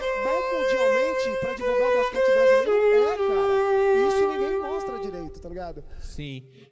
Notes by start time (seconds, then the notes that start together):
0.00 C5
1.60 B4
2.14 C5
2.66 G#4
3.17 G4